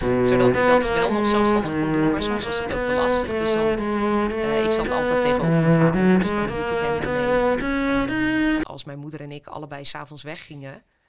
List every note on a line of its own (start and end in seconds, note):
0.01 0.54 B2
0.54 0.81 B3
0.81 1.08 A#3
1.09 1.63 G#3
1.63 2.17 D#3
2.18 2.42 G#3
2.42 2.69 A#3
2.72 3.26 B3
3.26 3.78 A3
3.78 4.30 G#3
4.30 4.84 A3
4.87 5.41 B3
5.41 5.93 E3
5.93 6.20 F#3
6.23 6.48 G#3
6.48 7.02 A#3
7.04 7.58 B3
7.60 8.08 C#4
8.08 8.62 D#4